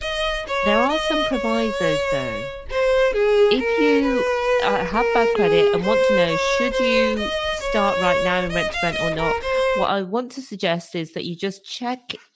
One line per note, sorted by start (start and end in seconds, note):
0.01 0.46 D#5
0.47 0.89 C#5
0.89 1.31 D#5
1.31 2.66 C#5
2.70 3.13 C5
3.13 3.58 G#4
3.59 4.01 A#4
4.01 4.91 B4
4.93 5.35 A#4
5.35 5.80 G#4
5.82 6.27 C5
6.27 6.71 C#5
6.71 7.16 C5
7.16 7.60 D#5
7.60 8.49 C#5
8.49 8.72 D#5
8.73 8.92 F5
8.92 9.14 D#5
9.18 9.41 A#4
9.42 9.86 C5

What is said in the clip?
There are some provisos though. If you uh, have bad credit and want to know should you start right now in rent to rent or not, what I want to suggest is that you just check